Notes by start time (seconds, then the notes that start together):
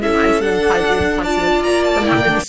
0.00 C#4 E4 A4 E5
0.40 D4 F#5
1.22 F4 D5 A5
1.63 A#3 A#5
1.84 A5
2.02 E4 G5
2.28 D4